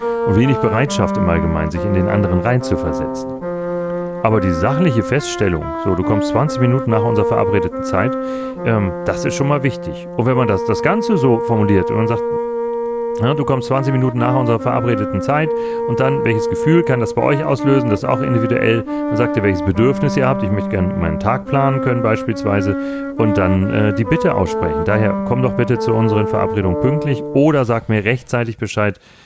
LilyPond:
\new Staff \with { instrumentName = "bassoon" } { \time 4/4 \tempo 4 = 70 ais8 a8 g4 f4 c4 | f4 c'4 f'8 e'8 d'8 c'8 | ais4 c'4 f2 | ais1 |
dis'8 d'8 c'4 ais2 | dis'8 d'8 c'4 d'4 g4~ | g4 c'4 cis'4 d'8 cis'8 | b8 a8 g4 a4 d4 | }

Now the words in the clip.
und wenig Bereitschaft im Allgemeinen, sich in den anderen reinzuversetzen. Aber die sachliche Feststellung, so du kommst 20 Minuten nach unserer verabredeten Zeit, ähm, das ist schon mal wichtig. Und wenn man das, das Ganze so formuliert und man sagt, Ja, du kommst 20 Minuten nach unserer verabredeten Zeit und dann, welches Gefühl kann das bei euch auslösen? Das ist auch individuell. Dann sagt ihr, welches Bedürfnis ihr habt. Ich möchte gerne meinen Tag planen können beispielsweise und dann äh, die Bitte aussprechen. Daher komm doch bitte zu unseren Verabredungen pünktlich oder sag mir rechtzeitig Bescheid.